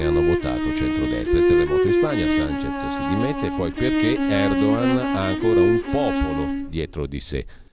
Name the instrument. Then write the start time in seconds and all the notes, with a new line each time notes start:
viola
0.00 F4
0.40 D#4
1.26 F4
1.66 F#4
1.86 F4
2.10 D#4
2.47 C#4
3.77 D#4
4.15 C#4
4.78 C4
5.00 C#4
5.21 D#4
5.40 F4
5.85 C#4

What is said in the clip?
e hanno votato centrodestra. Il terremoto in Spagna, Sanchez si dimette, poi perché Erdogan ha ancora un popolo dietro di sé